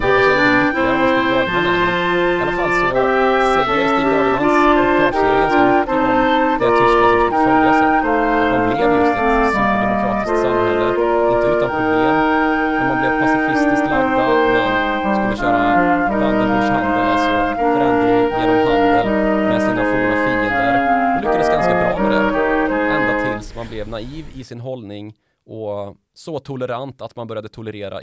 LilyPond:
<<
  \new Staff \with { instrumentName = "flute" } { \time 4/4 \tempo 4 = 82 g''2 a''2 | g''4 a''2 g''4 | a''4 ais''4 g''4 f''4~ | f''4 dis''2 d''4 |
g''1~ | g''4 f''4 dis''8 f''4.~ | f''4 g''8 f''8 dis''4 c''4 | f''4 dis''4 cis''4 c''4 | }
  \new Staff \with { instrumentName = "oboe" } { \time 4/4 d''4 c''2~ c''8 d''8 | e''2 d''8 c''8 ais'4 | c''4 d''4 ais'4 c''4 | d''2 c''4 ais'4~ |
ais'2. c''4~ | c''4 f'4 ais'4 c''4 | ais'2. gis'4~ | gis'4 g'8 gis'8 ais'8 g'8 gis'4 | }
  \new Staff \with { instrumentName = "clarinet" } { \time 4/4 g'8 d'8 e'4 f'2 | g'4 a'8 g'8 f'4 g'8 f'8 | dis'4 f'4 dis'2 | d'8 c'8 ais4 f'2 |
dis'1~ | dis'4 d'4 dis'2 | d'4 dis'8 d'8 dis'2 | cis'8 c'8 ais4 dis'2 | }
  \new Staff \with { instrumentName = "bassoon" } { \time 4/4 b4 c'4 f2 | c'4 cis'4 d'4 dis'8 d'8 | c'4 ais4 dis'4 a4 | ais8 a8 g4 a4 ais4 |
dis2 dis'8 d'8 c'8 ais8 | gis8 g8 gis8 f8 g4 gis4 | ais4 dis4 g4 gis4 | cis4 dis8 f8 g8 dis8 gis4 | }
>>